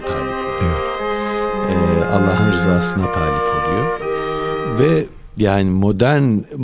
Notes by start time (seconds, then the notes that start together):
0.00 C4 G4 C5 D#5
0.49 A#3
0.98 G#3 G#4
1.52 G3
1.98 F3 F5
2.98 A#3 F4 A#4 D5
4.00 D#3 G4 D#5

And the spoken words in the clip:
talip oluyor. Evet. E, Allah'ın rızasına talip oluyor. Ve yani modern